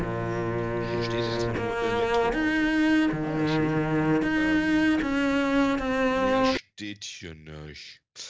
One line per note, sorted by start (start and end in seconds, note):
0.00 1.54 A#2
1.57 2.33 A#3
2.33 3.09 D#4
3.12 4.22 D#3
4.22 4.99 D#4
5.01 5.78 C#4
5.78 6.55 C4